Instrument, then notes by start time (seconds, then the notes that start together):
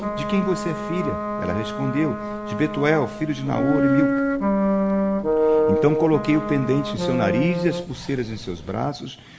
bassoon
0.00 G#3
3.52 C#4
4.40 G3
5.22 D#3
6.11 G#3
6.96 F3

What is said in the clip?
De quem você é filha? Ela respondeu: De Betuel, filho de Naor e Milca. Então coloquei o pendente em seu nariz e as pulseiras em seus braços.